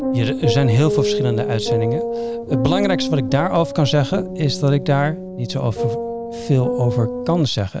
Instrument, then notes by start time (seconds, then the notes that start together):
tuba
0.00 C4
0.42 A#3
0.82 G#3
1.65 A#3
2.49 C4
3.29 C#4
4.11 F#3
5.76 A#3
6.61 B3